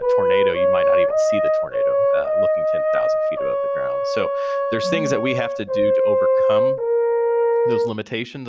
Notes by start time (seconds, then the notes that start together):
0.00 B4
0.53 C#5
1.09 D#5
1.70 C#5
2.24 D#5
3.37 C#5
5.67 C5
6.78 A#4